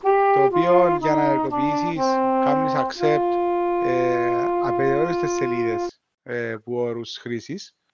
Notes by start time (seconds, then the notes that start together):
0.02 G4
0.50 F4
0.99 D#4
1.48 D4
1.94 C4
2.95 F4